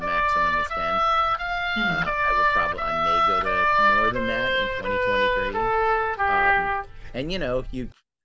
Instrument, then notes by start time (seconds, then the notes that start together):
oboe
0.00 D5
0.69 E5
1.38 F5
2.05 D5
2.77 E5
3.45 D5
4.14 C5
4.83 B4
5.53 A4
6.17 G4